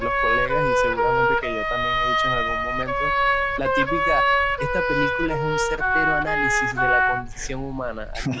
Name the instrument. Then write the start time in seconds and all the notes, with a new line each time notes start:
oboe
0.00 C#5
0.48 B4
0.96 A#4
1.41 D#5
2.86 C#5
3.63 C5
3.86 C#5
4.58 B4
5.29 A#4
5.78 F#4
6.25 G#4
6.76 F#4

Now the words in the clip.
los colegas y seguramente que yo también he dicho en algún momento. La típica, esta película es un certero análisis de la condición humana. Aquí